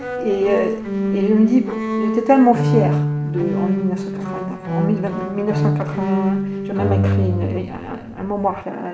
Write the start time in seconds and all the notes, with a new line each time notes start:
0.00 B3
0.44 A3
0.83 G3
1.71 A3
2.54 D3
3.38 G3
4.23 F#3
4.66 E3
5.10 F#3
5.50 D3
5.92 G3
6.76 G2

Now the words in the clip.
Et, euh, et je me dis, j'étais tellement fière de, en 1989. En 1981, j'ai même écrit un, mémoire